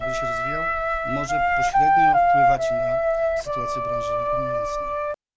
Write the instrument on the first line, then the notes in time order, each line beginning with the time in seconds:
flute
0.00 E5
1.28 F5
1.72 G5
2.13 F5
2.57 E5
3.45 D5